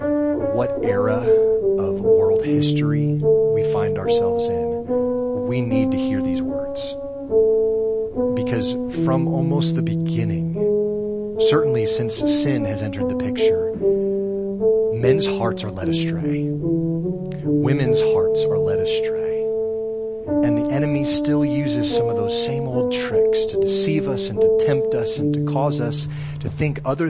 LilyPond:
\new Staff \with { instrumentName = "tuba" } { \time 4/4 \tempo 4 = 74 d'8 cis'8 b8 a8 g8 a8 d4 | a4 ais4 b4 c'4 | cis'4 a4 b4 e4~ | e4 gis4 a4 d'8 cis'8 |
b8 a8 g4 a8 g8 fis8 e8 | d8 e8 fis8 d8 a2~ | a4 d'2 ais4 | b8 a8 g4 a4 d4 | }